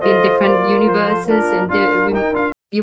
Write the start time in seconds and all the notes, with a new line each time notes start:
0.00 A3 F4 C5 D#5
0.41 A#3 D5
0.65 A#4
0.86 F3 C5
1.04 A4
1.24 A#3 D4 F4 A#4
1.68 D4 F4 A#4 F5
2.12 D#4 G5
2.32 D4 F4 F5